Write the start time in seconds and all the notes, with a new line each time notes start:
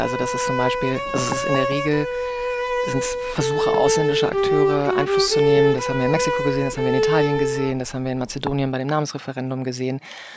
0.00 B4
0.94 C#5
1.91 B4
3.36 A4
4.32 G4
4.85 F#4
5.07 G4
5.30 A4
5.77 B4
6.76 A4